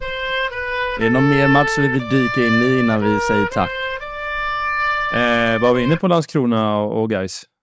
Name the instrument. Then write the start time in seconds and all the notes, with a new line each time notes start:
oboe
0.00 C5
0.50 B4
1.00 A4
1.99 D5
3.00 A#4
3.50 C5
4.00 D5
5.73 C5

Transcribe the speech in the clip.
Är det någon mer match vi vill dyka in i innan vi säger tack? Eh, var vi inne på Landskrona och, Gais